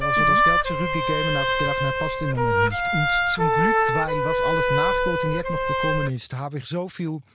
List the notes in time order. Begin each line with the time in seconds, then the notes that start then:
0.00 D5
0.64 C5
2.36 A#4
2.71 F5
3.38 A4
4.07 B4
5.43 C5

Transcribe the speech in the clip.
Also mhm. das Geld zurückgegeben, habe ich gedacht, na, passt im Moment nicht. Und zum Glück, weil was alles nach Jack noch gekommen ist, habe ich so viel